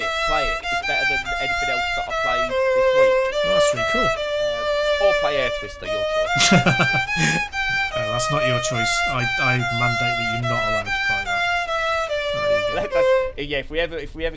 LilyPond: \new Staff \with { instrumentName = "violin" } { \time 4/4 \tempo 4 = 144 e''4. f''8 g''4 f''4~ | f''4 e''4 c''2 | d''4 e''4 d''2~ | d''2 dis''4 f''4 |
g''4 gis''4 g''4 dis''4~ | dis''4 f''4 g''4 f''4~ | f''4 e''4 g''4 f''4 | e''4 d''2 c''4 | }